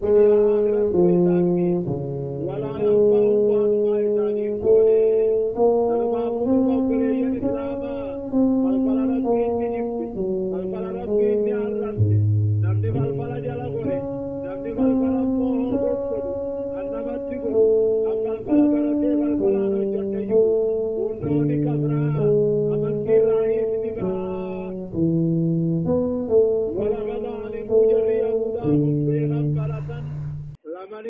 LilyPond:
\new Staff \with { instrumentName = "tuba" } { \time 4/4 \tempo 4 = 65 gis4 f4 cis4 gis4~ | gis4 a4 ais4 c'4 | cis'4 c'4 ais4 fis4 | gis4 gis,4 cis4 cis'4 |
c'4 cis'2 a4 | d'4 g4 a4 d4 | gis4 a4 fis4 e4 | b8 a8 gis4 a4 d4 | }